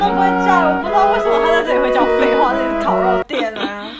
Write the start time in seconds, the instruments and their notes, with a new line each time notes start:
0.00 bassoon F#3, clarinet C#4, oboe A#4, flute F#5
0.81 bassoon G#3, clarinet G#4, oboe B4, flute E5
1.23 bassoon A#3, oboe C#5
1.63 bassoon B3, clarinet F#4, oboe B4, flute D#5
2.04 bassoon A#3
2.45 bassoon G#3, clarinet E4, flute E5
2.85 bassoon F#3, clarinet F#4, oboe A#4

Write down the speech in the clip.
他都不会叫，我不知道为什么他在这里会叫废话。这里是烤肉店啊。